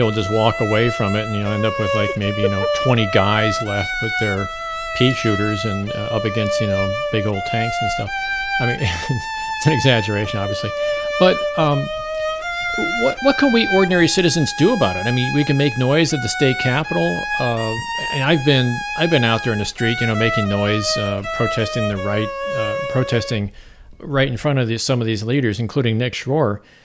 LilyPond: \new Staff \with { instrumentName = "violin" } { \time 4/4 \tempo 4 = 82 e''2 cis''4 d''4 | e''4 fis''4 e''2 | d''2 f''4 g''4 | a''2 d''2 |
dis''4 f''4 g''4 gis''4~ | gis''2 fis''4 gis''4 | ais''4 gis''2 fis''8 e''8 | dis''4 e''8 dis''8 cis''2 | }